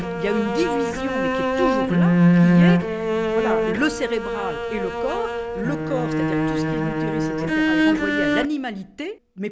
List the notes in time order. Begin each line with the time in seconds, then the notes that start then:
0.00 A#3
0.95 C4
1.88 F3
2.80 A3
3.77 A#3
5.63 D#3
7.47 D#4
7.98 D4